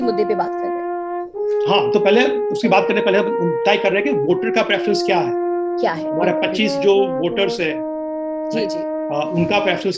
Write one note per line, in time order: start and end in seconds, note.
0.00 1.31 F4
1.34 2.64 G#4
2.64 3.96 A#4
3.97 4.29 G#4
4.29 4.62 F#4
4.63 5.92 F4
5.92 6.57 D#4
6.57 6.90 C#4
6.93 7.26 C4
7.28 7.58 A#3
7.58 9.89 D#4